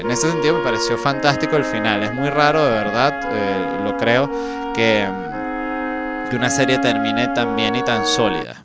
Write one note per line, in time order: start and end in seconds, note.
0.00 1.06 A#3
0.00 1.05 F4
0.00 1.08 A#4
0.00 1.08 C#5
1.07 2.13 C4
1.07 2.12 D#4
1.07 4.22 G#4
1.07 2.15 D#5
2.15 3.20 C#4
2.15 5.29 C#4
2.15 4.26 F5
3.20 4.26 B3
4.22 5.30 A#3
4.22 5.27 A#4
4.22 6.36 F#5
5.29 6.35 C4
5.29 6.33 D#4
5.29 7.41 G#4
6.33 7.91 C#4
6.33 7.37 C#4
6.33 7.38 F5
7.37 8.42 A#3
7.37 8.45 C#5
7.37 8.43 F#5
7.91 8.44 D#4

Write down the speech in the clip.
En ese sentido me pareció fantástico el final. Es muy raro, de verdad, eh, lo creo, que, mm, que, una serie termine tan bien y tan sólida.